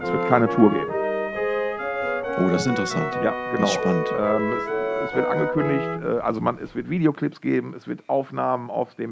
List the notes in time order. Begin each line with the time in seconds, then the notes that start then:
0.00 F3 C4 A4 F5
0.42 A#3 C#4 F4 C#5
0.69 G#3
0.85 G3 D#4 A#4
0.92 D#5
1.32 G#3 G#4 C5
1.78 C#4 C#5 F5
2.02 B3
2.22 A#3 C#4 F#5
2.43 G#3
2.65 F#3 F#4 B4
2.90 A#4 E5
3.10 B3 B4 D#5
3.78 A3
4.23 G#3 E4 E5
4.66 A3 C#5 F#5
5.11 B3 D#4 B4
5.56 E3 G#4 E5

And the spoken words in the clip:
Es wird keine Tour geben. Oh, das ist interessant. Ja, genau. Das ist spannend. Ähm, es, es wird angekündigt, äh, also man, es wird Videoclips geben, es wird Aufnahmen aus dem